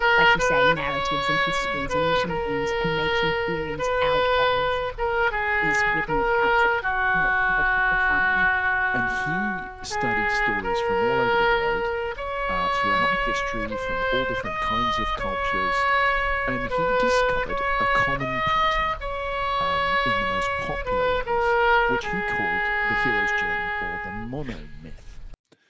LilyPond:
\new Staff \with { instrumentName = "oboe" } { \time 4/4 \tempo 4 = 79 ais'8 b'8 cis''4. b'8 ais'4~ | ais'4 b'4. ais'8 gis'4 | ais'4 fis'2.~ | fis'4 gis'4 ais'2 |
cis''2 c''4 dis''4 | cis''2 b'4 cis''4 | dis''4 cis''2~ cis''8 b'8 | ais'4 gis'2. | }